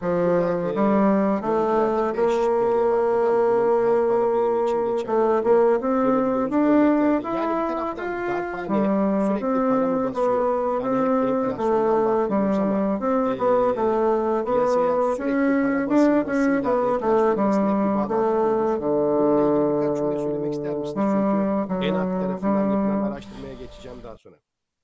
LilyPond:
\new Staff \with { instrumentName = "bassoon" } { \time 4/4 \tempo 4 = 83 f4 g4 a4 ais4~ | ais2. a8 ais8 | c'4 d'4 e'4 f'4 | g4 c'4 b4 c'4 |
a4 g4 c'8 b8 a4 | b4 cis'4 d'8 cis'8 b8 a8 | g4 a4 d2~ | d4 g4 fis4 g4 | }